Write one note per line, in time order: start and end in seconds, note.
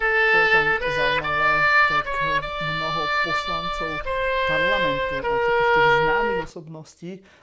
0.00 0.80 A4
0.80 1.21 B4
1.23 2.04 D5
2.05 2.41 C#5
2.41 4.04 D5
4.05 5.22 C5
5.22 6.44 A#4